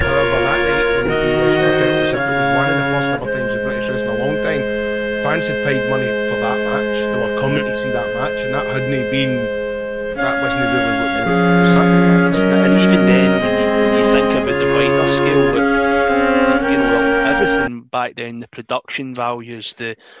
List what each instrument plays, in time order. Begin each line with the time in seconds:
0.00 cello A#3 F4, clarinet A#4 C#5
1.07 cello D#3 F#4, clarinet D#5
1.59 clarinet C5
2.12 cello C#3 G#4, clarinet C#5 F5
3.20 cello G#3, clarinet C5 D#5
10.15 cello C#4, clarinet C#5 F5
11.24 cello F3 C#4, clarinet G#4
12.31 cello F#3, clarinet A#4 D#5
13.39 cello G#3 C4, clarinet G#4
14.46 cello C#3 F4, clarinet C#5
15.54 cello C#4, clarinet F5
16.08 cello C4
16.60 cello A#3, clarinet A#4 G5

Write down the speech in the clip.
However, that night when we wrestled, I felt as if it was one of the first ever times in British wrestling in a long time. Fans had paid money for that match. They were coming Mm-hmm. to see that match, and that hadn't been. That wasn't really what was happening back then. Not, and even then, when you when you think about the wider scale, what you know, everything back then, the production values, the